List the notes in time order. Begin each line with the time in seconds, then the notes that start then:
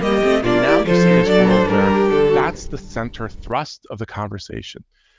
0.00 G3 A#3 G4 D#5
0.22 A3 C4
0.43 A#3 D4 F4 D5
0.64 E4 G4
0.85 F3 F4 A4 C5
1.04 D#4
1.24 F#3 D4 D5
1.47 C5
1.68 G3 A#4
1.91 G4
2.10 D3 A4
2.28 F#4